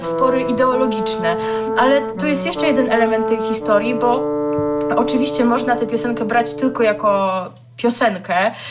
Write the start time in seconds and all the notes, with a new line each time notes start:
0.00 E3
0.69 A3
2.16 F#3
2.53 D3
2.88 A3
3.58 D3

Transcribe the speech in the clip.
w spory ideologiczne. Ale tu jest jeszcze jeden element tej historii, bo oczywiście można tę piosenkę brać tylko jako piosenkę